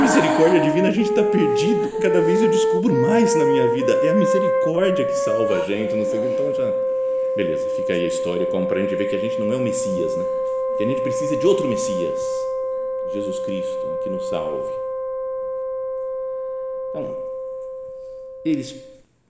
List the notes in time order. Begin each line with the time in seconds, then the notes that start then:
0.00 D#4
0.95 G#4
1.91 A4
2.85 A#4
3.78 C5
4.74 C#5
5.70 C5